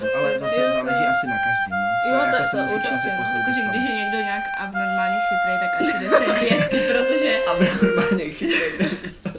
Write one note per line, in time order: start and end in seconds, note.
0.00 0.40 C5
0.40 0.83 D#5
0.86 1.25 F5
1.25 1.68 G5
1.70 2.55 F5
2.55 4.71 G5
4.73 6.02 F5
6.04 6.47 D#5
6.48 6.68 D5
6.68 7.76 C5
7.77 8.20 A#4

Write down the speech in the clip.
asi- Ale zase jo, to záleží jo. asi na každém, no. Jo, to- jako to si musíš určitě, asi no. posoudit Jakože sami. když je někdo nějak abnormálně chytrý, tak asi jde z té pětky, protože A normálně